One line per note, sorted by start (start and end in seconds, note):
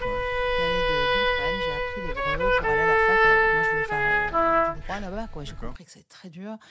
0.00 2.15 B4
2.15 2.36 C#5
2.39 2.60 B4
2.62 3.88 A4
3.88 4.31 G#4
4.31 4.74 E4